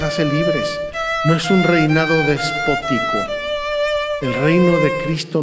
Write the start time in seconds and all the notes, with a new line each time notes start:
0.00 D5
0.92 E5
1.43 F5
1.88 G5
2.36 F5
2.82 E5
3.27 D5
4.21 C5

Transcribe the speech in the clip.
hace libres. No es un reinado despótico. El reino de Cristo